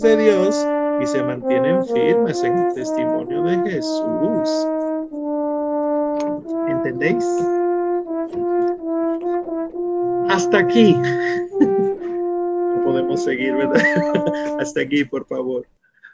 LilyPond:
\new Staff \with { instrumentName = "horn" } { \time 4/4 \tempo 4 = 130 d'2. c'4 | ais4 f'4 dis'4 f'4 | dis'2. d'4~ | d'2 e'4 f'4~ |
f'4. e'8 f'4 e'4 | f'8 e'8 f'2.~ | f'4 g'4 f'2~ | f'4 d'2. | }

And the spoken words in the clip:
de Dios y se mantienen firmes en el testimonio de Jesús. ¿Entendéis? Hasta aquí. No podemos seguir, ¿verdad? Hasta aquí, por favor.